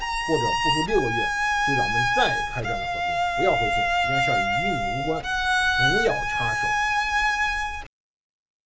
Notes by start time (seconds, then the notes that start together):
0.00 A#5
0.87 G#5
2.63 F5
5.23 F#5
6.08 G#5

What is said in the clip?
或者不出六个月就让我们再开战的和平。不要灰心，这件事与你无关，不要插手。”